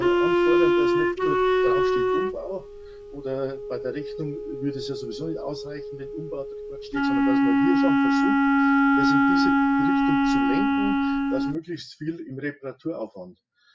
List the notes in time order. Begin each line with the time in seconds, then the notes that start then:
0.00 F4
1.17 F#4
2.32 G#4
6.92 C#4